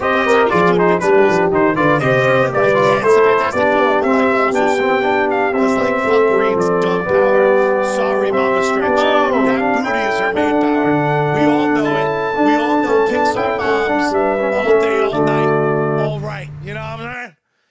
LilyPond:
<<
  \new Staff \with { instrumentName = "trumpet" } { \time 4/4 \tempo 4 = 119 dis''4 d''8 c''8 b'4 c''8 d''8 | dis''4 d''4 c''4 d''4 | e''4 g''4. f''8 e''4~ | e''4 d''2.~ |
d''8 e''4 d''4 e''8 f''8 g''8~ | g''8 fis''2. a''8~ | a''2~ a''8 g''8 fis''4 | e''2 d''2 | }
  \new Staff \with { instrumentName = "horn" } { \time 4/4 c''8 ais'8 gis'4 g'4. b'8 | c''4 b'4 a'4 g'4~ | g'1 | a'2 g'2~ |
g'2.~ g'8 a'8~ | a'1~ | a'1 | b'4 a'8 g'8 fis'2 | }
  \new Staff \with { instrumentName = "trombone" } { \time 4/4 g'4 f'8 dis'8 d'4 dis'8 f'8 | g'4. f'8 e'4 d'4 | c'4 d'8 c'8 d'4 c'4~ | c'2 b2~ |
b8 c'4 d'4 c'8 d'8 e'8~ | e'8 d'2. e'8~ | e'8 d'4 cis'8 d'8 e'8 cis'8 d'8~ | d'8 cis'16 b16 cis'4 a2 | }
  \new Staff \with { instrumentName = "tuba" } { \time 4/4 c'4 f4 g8 f8 dis8 d8 | c4 g4 a4 b4 | c'4 b2 c'8 b8 | a8 g8 f4 g2~ |
g8 c'4 b4 c'4 cis'8~ | cis'8 d'4 d4 d'4 cis'8~ | cis'8 d'4 a8 b8 cis'8 a8 d'8 | g4 a4 d2 | }
>>